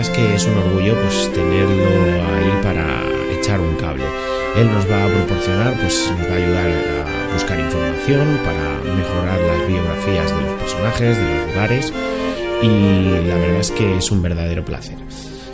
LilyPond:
<<
  \new Staff \with { instrumentName = "violin" } { \time 4/4 \tempo 4 = 136 f''4 d''2 c''4~ | c''4 b'4 c''2~ | c''4 e''2 f''4 | g''2 f''2 |
g''8 f''8 e''8 d''8 g''2 | dis''4 c''4 d''2 | dis''4 f''4 g''4 f''8 dis''8 | d''4 dis''8 d''8 c''4 ais'4 | }
  \new Staff \with { instrumentName = "violin" } { \time 4/4 c''2 b'4 g'4 | c''4 g'2.~ | g'4 c''4. ais'8 a'4 | d''4 c''8 ais'8 a'2 |
g'1~ | g'4 c''4 b'2 | c''4 ais'2 c''4 | ais'4. g'8 a'4 f'4 | }
  \new Staff \with { instrumentName = "viola" } { \time 4/4 a'2 g'8 f'8 e'4 | f'4 d'4 e'2~ | e'4 g'2 f'4~ | f'4 e'4 f'2 |
d'4 c'4 d'2 | c'8 d'8 dis'8 f'8 g'2~ | g'4 f'4 dis'4 c'4 | f'4 ais4 f'8 dis'8 d'4 | }
  \new Staff \with { instrumentName = "cello" } { \time 4/4 f2 g4 c4 | f4 g4 c2~ | c4 c'4 cis'4 d'8 c'8 | ais4 c'4 d'2 |
b4 c'4 b2 | c'4 gis4 g2 | c'4 d'4 dis'4 a4 | ais4 g8 dis8 f4 ais,4 | }
>>